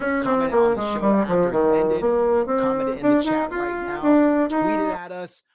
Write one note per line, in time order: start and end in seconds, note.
0.00 0.24 C#4
0.24 0.49 C4
0.51 0.76 A#3
0.76 1.00 G#3
1.00 1.25 G3
1.28 1.51 F3
1.51 2.00 D#3
2.00 2.46 A#3
2.46 2.96 C4
3.01 3.24 D4
3.24 3.49 D#4
3.50 4.00 F4
4.01 4.50 D4
4.50 4.97 D#4